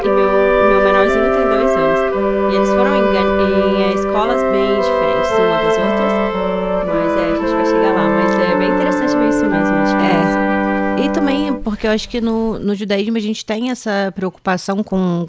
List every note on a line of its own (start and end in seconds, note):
0.00 1.05 B3
0.00 5.26 G4
0.00 1.58 D5
0.00 1.08 D5
1.05 2.10 C4
1.05 2.13 E5
1.58 2.11 C5
2.11 4.24 G3
2.11 4.21 B4
2.11 4.21 D5
4.21 4.75 C4
4.21 6.86 C5
4.21 6.32 E5
4.75 5.28 B3
5.28 5.78 A3
5.28 6.86 A4
5.78 6.31 G3
6.32 6.84 F#3
6.32 7.41 D5
6.85 7.37 G#3
6.85 8.46 E4
6.85 7.38 B4
7.38 7.92 A3
7.38 9.48 A4
7.38 9.52 C5
7.93 8.45 G3
8.45 8.98 F#3
8.45 11.63 D4
9.00 9.50 D3
9.49 11.61 G3
9.49 11.60 G4
9.49 11.62 B4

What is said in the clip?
E meu, meu menorzinho tem dois anos. E eles foram em, em é, escolas bem diferentes uma das outras. Mas é, a gente vai chegar lá. Mas é bem interessante ver isso mesmo, a diferença. E também porque eu acho que no, no judaísmo a gente tem essa preocupação com,